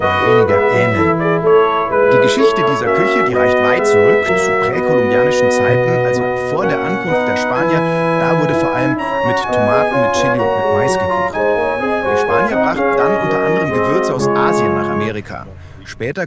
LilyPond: <<
  \new Staff \with { instrumentName = "trumpet" } { \time 4/4 \tempo 4 = 127 dis''4 e''4. d''8 cis''4 | b'4 cis''4 e''4 dis''4 | e''2 dis''2~ | dis''2 fis''2 |
gis''2. ais''4 | gis''2 ais''2 | gis''2~ gis''8 fis''8 f''8 dis''8~ | dis''2 cis''2 | }
  \new Staff \with { instrumentName = "horn" } { \time 4/4 b'2 a'8 gis'8 a'4 | b'4 a'4 fis'2 | gis'4 fis'2.~ | fis'2. b'4~ |
b'2. cis''4 | dis''4 cis''2. | c''8 cis''8 dis''8 c''8 cis''8 dis''8 gis'4 | ais'4 gis'8 fis'8 f'2 | }
  \new Staff \with { instrumentName = "trombone" } { \time 4/4 fis'4 b4 e'2~ | e'2 cis'4 b4~ | b4 ais4 b2~ | b2 cis'4 dis'4 |
e'2.~ e'8 fis'8~ | fis'8 gis'8 f'4 fis'4. f'8 | dis'4 gis'8 fis'8 f'8 dis'8 cis'4~ | cis'4 c'4 gis2 | }
  \new Staff \with { instrumentName = "tuba" } { \time 4/4 b8 a8 gis8 fis8 e4 a4 | gis4 a4 ais4 b4 | gis4 fis4 b2 | b,4 b4 ais4 b4 |
e2 e'8 dis'8 cis'4 | b4 cis'8 b8 ais8 gis8 fis4 | gis8 ais8 c'8 gis8 ais8 c'8 cis'4 | fis4 gis4 cis2 | }
>>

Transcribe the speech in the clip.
mal weniger ähneln. Die Geschichte dieser Küche, die reicht weit zurück zu präkolumbianischen Zeiten, also vor der Ankunft der Spanier. Da wurde vor allem mit Tomaten, mit Chili und mit Mais gekocht. Die Spanier brachten dann unter anderem Gewürze aus Asien nach Amerika. Später